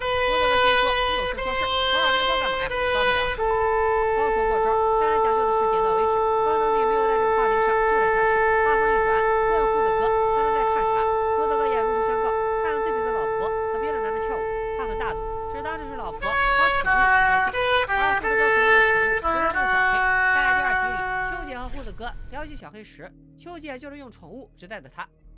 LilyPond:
\new Staff \with { instrumentName = "oboe" } { \time 4/4 \tempo 4 = 89 b'2 c''2 | b'4 a'2.~ | a'1~ | a'1~ |
a'1~ | a'1 | cis''4 fis'4 b'8 g'8 a'4~ | a'8 e'8 fis'2. | }